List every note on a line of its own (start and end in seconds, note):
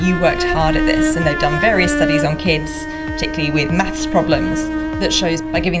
0.00 0.57 F4
0.58 1.14 D#4
1.14 1.70 F4
1.70 2.26 D4
2.27 5.64 D#4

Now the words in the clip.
you worked hard at this. And they've done various studies on kids, particularly with maths problems, that shows by giving